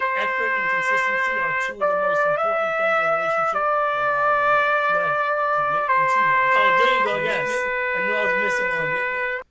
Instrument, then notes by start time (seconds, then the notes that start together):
trumpet
0.00 C5
1.80 D5
2.37 E5
3.53 D5
5.88 C5
7.05 B4